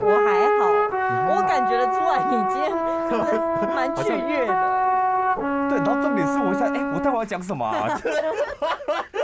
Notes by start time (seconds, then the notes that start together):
0.00 G#4
0.91 F#4
2.69 E4
4.47 F#4
5.40 C#4